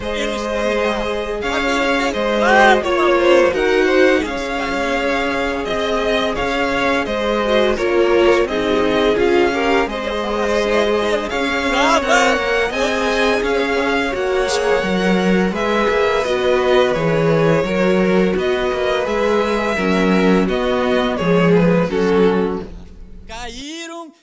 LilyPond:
<<
  \new Staff \with { instrumentName = "violin" } { \time 4/4 \tempo 4 = 85 dis''2 f''4 dis''4 | cis''4 fis''4 f''2 | dis''4 f''4 dis''4 cis''4 | dis''4 f''4 dis''2 |
f''4 fis''4 gis''4 f''4 | fis''2 e''4 dis''4 | cis''2 dis''4 e''4~ | e''4 dis''4 cis''8 b'8 a'4 | }
  \new Staff \with { instrumentName = "violin" } { \time 4/4 c''2 cis''4 c''4 | cis''8 c''8 ais'8 c''8 cis''2 | dis''4 cis''4 c''4 ais'4 | gis'4. ais'8 c''2 |
cis''2 dis''4 cis''4~ | cis''2 b'2~ | b'4 ais'4 b'2 | ais'4 fis'4 gis'4 fis'4 | }
  \new Staff \with { instrumentName = "viola" } { \time 4/4 gis'2.~ gis'8 fis'8 | f'4 fis'4 gis'2~ | gis'2~ gis'8 fis'8 f'4 | dis'4 f'8 g'8 gis'2~ |
gis'4 ais'4 gis'2 | fis'8 gis'8 ais'4 gis'4 fis'4 | gis'4 fis'2 gis'4 | cis'4 b4 gis4 cis'4 | }
  \new Staff \with { instrumentName = "cello" } { \time 4/4 gis2 cis'4 gis4 | ais4 dis'4 cis'2 | c'4 cis'4 gis4 ais4 | c'4 cis'4 gis2 |
cis'4 c'8 ais8 c'4 cis'4 | ais4 fis4 gis8 ais8 b4 | e4 fis4 b8 ais8 gis4 | fis4 b4 f4 fis4 | }
>>